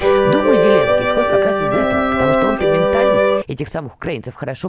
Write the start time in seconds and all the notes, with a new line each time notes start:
0.00 G3 G4 B4 D5
0.42 A3 C5
0.86 B3 D5
1.29 G3
1.71 C4 E5
2.14 C5
2.58 G3 B4 D5